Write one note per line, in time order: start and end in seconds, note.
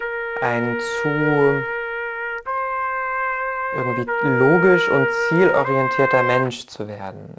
0.00 2.43 A#4
2.45 4.07 C5
4.07 5.64 A#4
5.64 6.45 C5